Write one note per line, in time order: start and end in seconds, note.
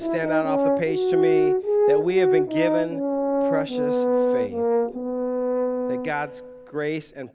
0.00 0.21 E4
0.22 0.42 D#4
0.42 0.83 C#4
0.85 1.63 F#4
1.63 2.04 G#4
2.06 2.46 F#4
2.46 2.87 D#4
2.89 3.67 C#4
3.67 4.49 B3
4.49 4.91 A#3
4.93 6.16 B3